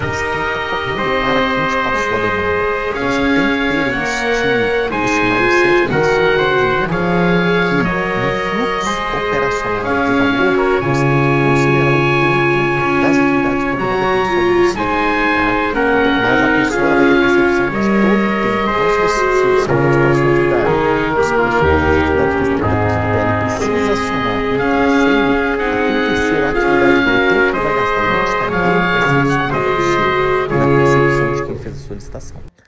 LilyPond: <<
  \new Staff \with { instrumentName = "oboe" } { \time 4/4 \tempo 4 = 61 dis''2. f''4 | fis''4 gis''4 fis''4 f''4 | dis''2 f''8. ais'16 gis''4~ | gis''2 ais''4 gis''4 |
fis''4 f''4 dis''2 | cis''4 ais'2 gis'4 | dis''4 f''4 fis''4 f''4 | dis''4 f''8. fis''16 dis''4 cis''4 | }
  \new Staff \with { instrumentName = "trumpet" } { \time 4/4 ais'4 c''2 cis''4~ | cis''4 c''4 ais'8 c''8 cis''4~ | cis''4 c''4 cis''2~ | cis''2. c''4 |
ais'4 gis'8 cis''4. c''4 | ais'8 gis'4 g'16 f'16 g'4 dis'4 | gis'2.~ gis'8 ais'8 | c''4 cis''4 c''4 gis'4 | }
  \new Staff \with { instrumentName = "viola" } { \time 4/4 g'2 gis'2 | ais'4 dis'8 f'8 fis'4 gis'4 | ais'4 gis'4. fis'8 f'4~ | f'2 fis'8 f'8 dis'4 |
cis'8 dis'8 f'4 ais'4 gis'8 fis'8 | f'4 dis'8 ais8 dis'8 cis'8 c'4~ | c'4 cis'4 dis'4 f'8 fis'8 | gis'2 fis'16 f'16 fis'8 f'4 | }
  \new Staff \with { instrumentName = "double bass" } { \time 4/4 dis'4 c'4 gis4 cis'4 | ais4 gis4 dis4 f4 | fis4 gis4 cis'4 cis4~ | cis4 cis'4 fis4 gis4 |
ais8 c'8 cis'4 g4 gis4 | cis4 dis4 dis,4 gis,4 | gis4 cis'4 c'4 cis'4 | gis8 fis8 f8 cis8 gis4 cis4 | }
>>